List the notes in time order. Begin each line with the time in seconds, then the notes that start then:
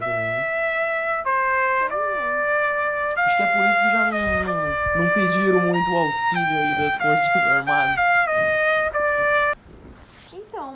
0.00 E5
1.25 C5
1.90 D5
3.16 F5
4.11 D#5
4.46 D5
5.73 A#5
6.35 G5
6.99 F5
7.66 G5
7.96 F5
8.27 D#5
8.93 D5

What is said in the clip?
também, né? Pois é. Acho que é por isso que já não, não, não pediram muito o auxílio aí das Forças Armadas. Então,